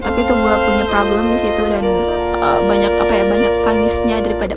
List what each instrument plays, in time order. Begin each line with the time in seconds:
0.00 bassoon A3, horn C4, oboe C5, violin F5
0.87 horn F4, violin D#5
1.80 bassoon A#3, oboe A#4, violin D5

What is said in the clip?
Tapi itu gue punya problem di situ dan uh, banyak apa ya banyak tangisnya daripada